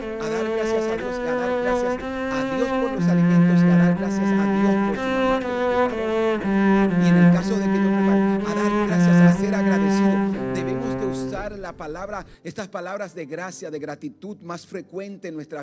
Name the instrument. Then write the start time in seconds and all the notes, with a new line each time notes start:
cello
0.00 A3
1.01 B3
2.00 C4
2.97 F3
3.96 G3
4.95 C4
5.41 B3
5.90 A3
6.43 G3
6.89 F3
7.42 G3
8.40 G#3
8.89 F3
9.35 G3
10.36 C3